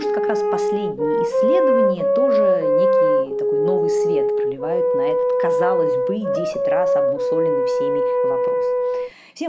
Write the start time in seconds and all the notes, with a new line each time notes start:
0.00 G#4
0.98 A#4
1.30 C5
1.97 C#5
2.60 C5
3.26 G#4
4.58 B4
6.21 C#5
6.34 D#5
6.52 C#5
7.16 B4